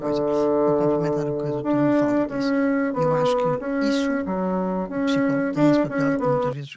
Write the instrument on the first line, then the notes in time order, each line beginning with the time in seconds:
bassoon
0.00 D3
1.62 D4
2.28 C#4
2.93 B3
3.59 C#4
4.25 F#3
4.89 C#4
5.54 D4
5.89 C#4
6.18 B3